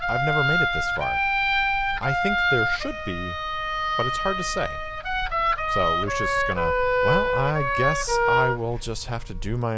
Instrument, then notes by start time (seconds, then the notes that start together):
oboe
0.00 F5
0.99 G5
2.02 F5
2.80 D#5
5.04 F#5
5.30 E5
5.56 D#5
6.06 C#5
6.55 B4
7.53 C#5
8.07 A#4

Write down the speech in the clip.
I've never made it this far. I think there should be, but it's hard to say. So Lucius is going to well, I guess I will just have to do my